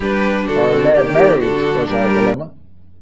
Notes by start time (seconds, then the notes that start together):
0.00 G3 D4 G4 B4
0.46 D3 F#4 A4
0.70 C4
0.92 D#3 A#3 G4
1.39 D3 D4 F#4 A4
1.88 G3 G4 A#4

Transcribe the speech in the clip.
or a bad marriage was our dilemma,